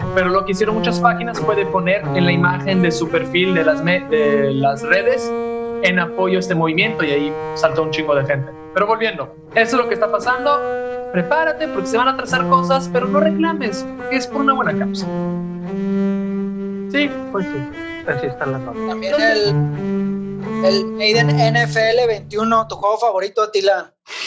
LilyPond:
\new Staff \with { instrumentName = "double bass" } { \time 4/4 \tempo 4 = 88 fis4 f4 dis4 cis4 | ais8 c'8 cis'4 a4 ais4~ | ais2 dis2~ | dis2 ais4 b4~ |
b4 c'4 f4 g4 | c'8 b8 a8 g8 f4 g4~ | g4 c'8 d'8 e'8 b8 c'8 a8 | d'8 d8 g4 a4 d4 | }